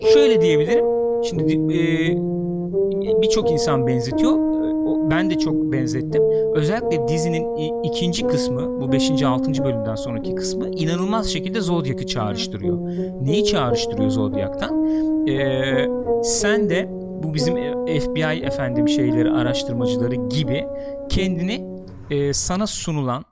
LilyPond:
\new Staff \with { instrumentName = "tuba" } { \time 4/4 \tempo 4 = 88 a4 ais4 dis4 f4 | g8 a8 ais4 dis'2 | dis4 a4 ais2 | b4 c'4 cis'4 fis4~ |
fis2~ fis8 f8 fis8 gis8 | ais8 c'8 cis'8 dis'4 cis'8 b8 ais8 | gis8 fis4 b4. cis'8 d'8 | dis'8 cis'8 b4 cis'4 fis4 | }